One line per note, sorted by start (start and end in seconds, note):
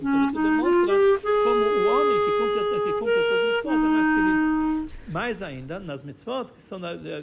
0.00 0.30 C#4
0.32 0.61 D#4
0.61 0.87 F4
0.87 1.17 G4
1.23 3.03 G#4
3.03 3.63 A#4
3.64 4.85 D#4